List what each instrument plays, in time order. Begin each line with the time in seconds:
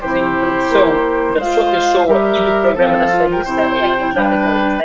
0.00 bassoon C3, clarinet E4, oboe G4, flute C5
0.69 bassoon A#3
1.36 bassoon G#3, clarinet F4, oboe C5, flute F5
2.06 bassoon G3, clarinet G4, oboe A#4, flute E5
2.74 bassoon F3, clarinet C4, oboe A4, flute F5
3.09 clarinet F4
3.30 oboe A#4, flute G5
3.44 bassoon C3, clarinet E4, oboe C5
3.79 clarinet F4
3.98 clarinet E4
4.13 bassoon G3, clarinet D4, oboe B4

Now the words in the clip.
fazendo introdução da sua pessoa e do programa da sua lista, é a candidata pela lista